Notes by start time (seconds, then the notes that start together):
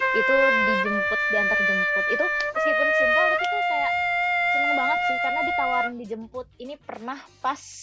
0.00 C5
0.85 D5
2.54 D#5
3.38 F5